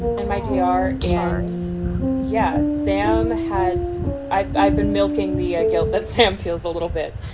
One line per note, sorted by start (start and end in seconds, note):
0.00 0.48 A#3
0.48 0.98 C4
1.03 2.00 F3
2.00 2.51 C4
2.51 3.02 D4
3.04 3.54 E4
3.54 4.03 F4
4.03 4.53 C#4
4.53 5.55 D4
5.57 6.08 A3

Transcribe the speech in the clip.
in my Oh, DR. And yeah, Sam has. I've, I've been milking the uh, guilt that Sam feels a little bit.